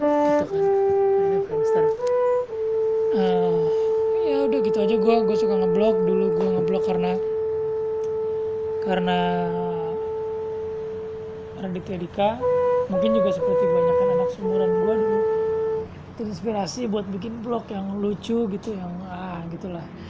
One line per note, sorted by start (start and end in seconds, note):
0.00 0.48 D4
0.48 1.47 G4
1.49 1.98 A4
1.98 2.48 B4
2.48 12.39 A4
12.39 12.88 B4
12.89 13.38 C#5
13.38 14.37 B4
14.41 15.89 A4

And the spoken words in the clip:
gitu kan mainnya Friendster uh, ya udah gitu aja gue gue suka ngeblog dulu gue ngeblog karena karena Raditya Dika mungkin juga seperti kebanyakan anak seumuran gue dulu terinspirasi buat bikin blog yang lucu gitu yang ah gitulah.